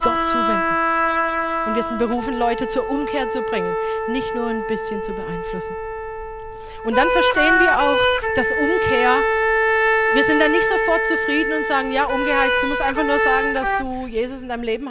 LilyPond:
\new Staff \with { instrumentName = "oboe" } { \time 4/4 \tempo 4 = 139 e'1~ | e'4 a'2.~ | a'1~ | a'1 |
b'4 fis'4 b'4 a'4~ | a'1~ | a'1 | b'2 a'4. g'8 | }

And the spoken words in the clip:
Gott zuwenden. Und wir sind berufen, Leute zur Umkehr zu bringen, nicht nur ein bisschen zu beeinflussen. Und dann verstehen wir auch, dass Umkehr wir sind dann nicht sofort zufrieden und sagen, ja, umgeheizt, du musst einfach nur sagen, dass du Jesus in deinem Leben